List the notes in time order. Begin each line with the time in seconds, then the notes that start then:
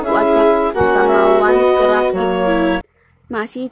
0.00 C#4 E4 G#4 E5
0.71 A#3 C#4 F#4 F#5
1.07 E5
1.42 B3 D#5
2.12 F#3 A#3 C#5
2.46 E4